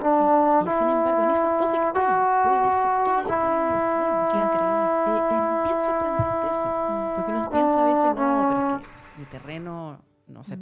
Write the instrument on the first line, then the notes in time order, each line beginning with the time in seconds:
trombone
0.00 D4
0.65 E4
1.94 F#4
3.27 E4
7.51 D4
8.15 C#4